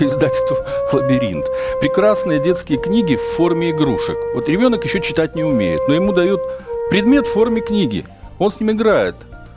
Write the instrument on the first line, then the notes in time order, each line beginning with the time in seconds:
horn
0.00 C5
0.64 C#5
1.32 C5
2.69 A#4
5.33 C5
6.65 A#4